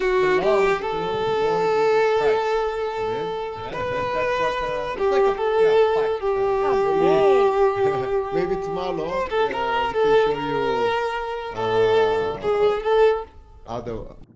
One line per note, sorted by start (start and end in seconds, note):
0.00 0.41 F#4
0.43 0.81 G4
0.81 3.71 A4
3.72 4.97 B4
4.98 5.37 G4
5.37 6.20 A4
6.20 9.08 G4
9.08 9.29 C5
9.29 9.50 A4
9.52 9.93 A#4
9.93 10.34 A4
10.34 11.54 A#4
11.54 12.37 A4
12.42 12.83 G#4
12.83 13.24 A4